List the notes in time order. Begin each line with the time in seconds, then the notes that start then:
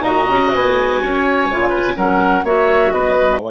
0.00 D#4 F#4 D#5 A#5
0.29 C#4
0.53 B3 G#5
1.01 C#4 C#5
1.50 C#3 F4
1.69 B4
1.95 F#3 C#4 A#4 F#5
2.43 A#3 F#4 C#5 E5
2.92 B3 B4 D#5